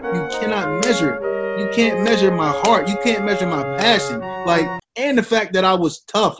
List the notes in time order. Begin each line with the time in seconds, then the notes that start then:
0.00 A#3 C#4 A#4 F#5
0.28 D#4 C5
0.59 G#3 F4 C#5 F5
0.88 C#4
1.19 G3 A#4 D#5
1.80 G#3 G#4 C5
2.40 C#4 C#5 F5
3.62 C#3
4.18 F#3 F#4 A#5
4.52 F3